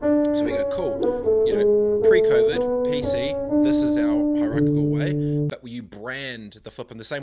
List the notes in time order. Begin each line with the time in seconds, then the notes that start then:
0.01 D4
0.48 C#4
1.01 B3
1.24 A3
1.50 G#3
2.01 A3
2.52 B3
3.02 C#4
3.49 D4
4.52 D3